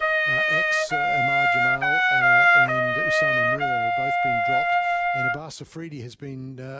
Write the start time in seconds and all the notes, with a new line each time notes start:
0.00 D#5
0.90 F5
1.80 F#5
2.21 F5
2.67 D#5
3.59 F5